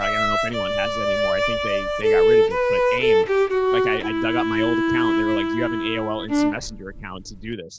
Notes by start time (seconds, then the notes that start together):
0.00 E5
0.53 D5
2.02 A4
2.50 B4
3.01 A4
3.27 G4
3.50 F#4
4.02 E4
6.27 D4